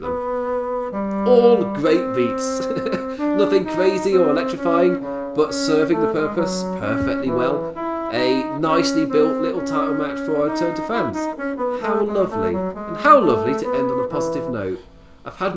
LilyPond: \new Staff \with { instrumentName = "bassoon" } { \time 4/4 \tempo 4 = 132 b2 g2 | c'2. d'4 | dis'4 c'4 cis'4 cis4 | cis'4 a8 gis8 fis4 cis'4 |
e4 e'4 dis'4 cis'4 | c'4 cis'2 dis'4 | e'8 dis'8 cis'8 b8 a8 gis8 a8 fis8 | gis4 a4 b4 e4 | }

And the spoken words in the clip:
them. All great beats, nothing crazy or electrifying, but serving the purpose perfectly well. A nicely built little title match for our turn to fans. How lovely. And how lovely to end on a positive note. I've had